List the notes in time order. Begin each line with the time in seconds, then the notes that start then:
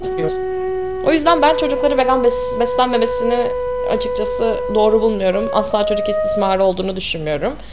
0.00 F#4
1.23 B4
5.30 C#5
5.71 D#5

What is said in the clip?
O yüzden ben çocukları vegan bes, beslenmemesini açıkçası doğru bulmuyorum. Asla çocuk istismarı olduğunu düşünmüyorum.